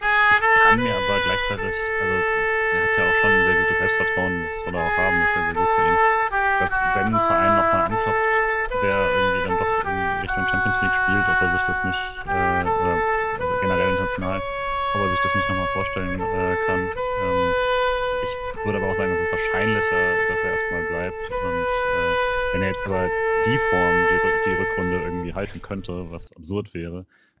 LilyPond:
\new Staff \with { instrumentName = "oboe" } { \time 4/4 \tempo 4 = 76 gis'8 a'8 b'4 a'2~ | a'2 gis'4 a'4 | g'8 fis'8 e'4 a'4 b'4 | a'8 g'8 fis'2~ fis'8 g'8 |
a'4 b'4 cis''2~ | cis''8 a'4 b'2 a'8~ | a'2. b'4~ | b'4 a'2. | }